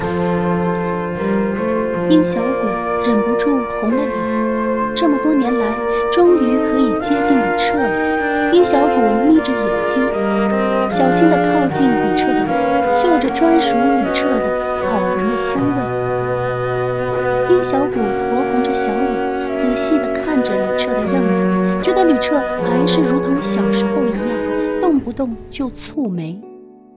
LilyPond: <<
  \new Staff \with { instrumentName = "flute" } { \time 4/4 \tempo 4 = 77 c''2. d''4~ | d''4 c''2 d''4 | dis''4 f''4 g''4 f''4 | d''4 dis''4 f''4 fis''4 |
f''4 fis''8 f''8 dis''4 cis''4 | dis''2. fis''4~ | fis''4 e''4 dis''4 cis''4 | dis''4 cis''2 b'4 | }
  \new Staff \with { instrumentName = "horn" } { \time 4/4 a'4. ais'8 c''4. ais'8~ | ais'4 c''2 ais'4 | a'4 ais'2 a'4 | ais'2 gis'4 fis'4 |
b'4 ais'8 gis'8 fis'2~ | fis'1~ | fis'1~ | fis'4 gis'4 ais'4 gis'4 | }
  \new Staff \with { instrumentName = "cello" } { \time 4/4 f'1~ | f'1 | dis'4 f'4 dis'8 d'8 c'4 | f'4 ais8 c'8 d'4 dis'4 |
cis'8 b8 cis'4. b4 ais8 | b2. cis'4~ | cis'2 b4 fis4 | b2 ais4 dis'4 | }
  \new Staff \with { instrumentName = "double bass" } { \time 4/4 f4. g8 a8 f8 ais4~ | ais4 a2 ais4 | c'4 d'4 dis'4 f'4 | ais8 gis8 g4 f4 dis4 |
ais8 gis8 ais4 b4 fis4 | b,2 b4 ais4~ | ais2 b4 ais4 | b4 f4 g4 gis4 | }
>>